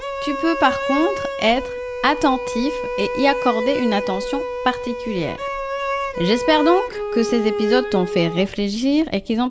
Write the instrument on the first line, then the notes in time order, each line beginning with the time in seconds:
violin
0.00 C#5
1.55 B4
5.37 C#5
6.14 B4
6.92 G#4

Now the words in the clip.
Tu peux par contre être attentif et y accorder une attention particulière. J'espère donc que ces épisodes t'ont fait réfléchir et qu'ils ont